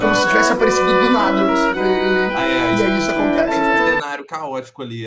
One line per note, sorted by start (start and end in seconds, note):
0.00 1.15 B3
0.00 0.28 D4
0.00 0.55 F#4
0.00 0.25 B4
0.25 0.56 E4
0.25 0.54 C#5
0.56 1.14 F#4
0.56 1.45 B4
0.56 1.17 D5
1.15 1.75 C#4
1.15 1.72 E4
1.15 1.72 E5
1.47 1.75 A#4
1.72 2.32 D#4
1.72 2.30 F#4
1.72 3.48 B4
1.72 2.29 F#5
2.29 3.15 E4
2.29 4.00 E4
2.29 3.44 G5
3.15 3.44 D4
3.46 3.76 C#4
3.46 4.00 A4
3.46 4.00 A5
3.76 4.00 B3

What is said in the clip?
como se tivesse aparecido do nada, você vê ele ali. Ah, é, e aí isso acontece, Tem um cenário caótico ali.